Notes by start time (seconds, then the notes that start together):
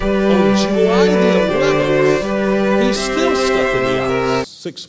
0.00 G3 G4 B4 D5
0.72 F#3 A4
1.12 B4
1.47 D3 G4 C5
1.83 F#4
2.21 G3 G4 B4
2.95 C4 C5 E5
3.72 C3
4.07 A#4